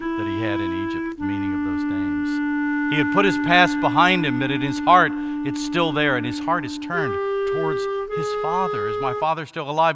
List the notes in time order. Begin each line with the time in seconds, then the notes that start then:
0.00 E4
1.17 D4
6.93 G4
8.08 G#4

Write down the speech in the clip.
that he had in Egypt, the meaning of those names. He had put his past behind him, but in his heart, it's still there, and his heart is turned towards his father. Is my father still alive?